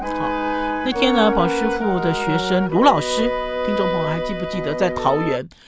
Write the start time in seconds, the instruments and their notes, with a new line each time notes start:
0.00 bassoon G#3, clarinet D#4, oboe B4, flute G#5
0.89 bassoon A#3, clarinet C#4, oboe C#5, flute F#5
1.37 oboe B4
1.79 bassoon G#3, clarinet F#4, oboe A#4
2.24 bassoon F#3
2.68 bassoon B3, oboe B4, flute D#5
4.50 bassoon B2
4.96 oboe A4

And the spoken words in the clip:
好，那天呢，宝师傅的学生卢老师。听众朋友还记不记得，在桃园